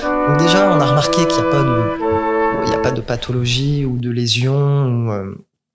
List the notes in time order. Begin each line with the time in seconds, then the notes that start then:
0.00 B3 D4 F#4 D5
0.99 E3 E4 B4
1.98 A3 A4 C#5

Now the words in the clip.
Donc déjà, on a remarqué qu'il n'y a pas de n'y a pas de pathologie ou de lésion ou euh,